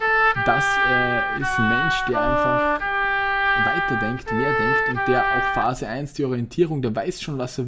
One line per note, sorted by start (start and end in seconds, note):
0.00 0.34 A4
0.34 1.40 G4
1.40 2.11 F#4
2.12 2.79 D4
2.79 4.20 G4
4.26 4.94 A4
4.94 5.65 G4